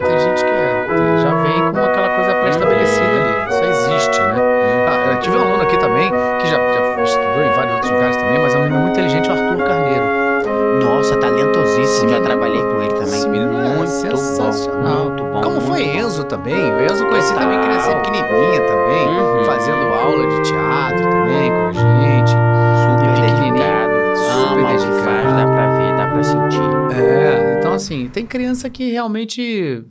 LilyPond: <<
  \new Staff \with { instrumentName = "trumpet" } { \time 4/4 \tempo 4 = 69 b'4. cis''8 dis''4 e''4 | fis''8 e''8 dis''4 cis''4 dis''4 | cis''4 dis''4 fis''4 f''4 | dis''2. f''4~ |
f''2. ais'4 | dis''2 d''4 c''4~ | c''4 ais'2 d''4 | c''8 ais'8 a'2 g'4 | }
  \new Staff \with { instrumentName = "horn" } { \time 4/4 fis'4 gis'8 ais'8 b'2 | cis''4 b'4 ais'4 b'4 | cis''4 b'4 gis'2~ | gis'1~ |
gis'2. g'4 | a'8 ais'8 c''4 ais'2 | a'4 f'2 a'4 | g'2 fis'4 d'4 | }
  \new Staff \with { instrumentName = "trombone" } { \time 4/4 dis'4 e'4 fis'4 gis'4 | fis'1~ | fis'2 dis'4 cis'4 | c'2. cis'4~ |
cis'2. dis'8 f'8 | fis'4 f'2 g'4 | f'8 dis'8 d'2.~ | d'4 dis'4 d'8 c'8 ais4 | }
  \new Staff \with { instrumentName = "tuba" } { \time 4/4 b4 e4 b4 ais8 gis8 | ais4 b4 fis4 b4 | ais4 b4 c'4 cis'4 | gis2. cis'4~ |
cis'4 cis2 cis'4 | c'8 ais8 a4 ais4 dis4 | f4 ais,2 fis4 | g4 c4 d4 g4 | }
>>